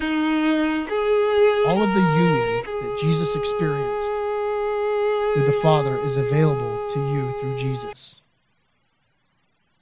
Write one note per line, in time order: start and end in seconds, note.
0.00 0.87 D#4
0.89 1.75 G#4
1.75 2.64 A#4
2.65 7.93 G#4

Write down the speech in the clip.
All of the union that Jesus experienced with the Father is available to you through Jesus.